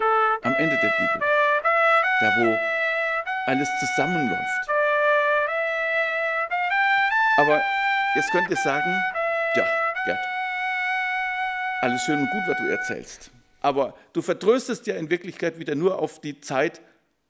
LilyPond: \new Staff \with { instrumentName = "trumpet" } { \time 4/4 \tempo 4 = 148 a'4 e''2 d''4 | e''4 fis''4 e''2 | fis''2.~ fis''8 d''8~ | d''4. e''2~ e''8 |
f''8 g''4 a''4 g''4.~ | g''8 a''8 g''8 fis''4 e''4.~ | e''8 fis''2.~ fis''8~ | fis''1 | }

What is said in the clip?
am Ende der Bibel, da wo alles zusammenläuft. Aber jetzt könnt ihr sagen, ja, Gerd, alles schön und gut, was du erzählst. Aber du vertröstest ja in Wirklichkeit wieder nur auf die Zeit